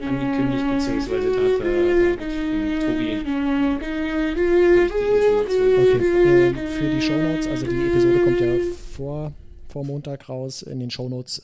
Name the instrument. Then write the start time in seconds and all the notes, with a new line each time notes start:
viola
0.00 C#4
1.07 F#4
1.62 F4
2.19 D#4
3.25 C#4
3.81 D#4
4.35 F4
4.89 G#4
5.46 F#4
5.99 F4
6.55 D#4
7.65 F4